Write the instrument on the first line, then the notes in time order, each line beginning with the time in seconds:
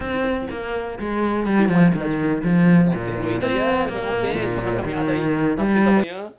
cello
0.00 C4
0.50 A#3
0.99 G#3
1.46 G3
1.68 F3
1.94 D#3
2.43 F3
2.94 A#2
3.41 C4
3.88 A#3
4.34 A#2
4.85 D#3
5.57 G3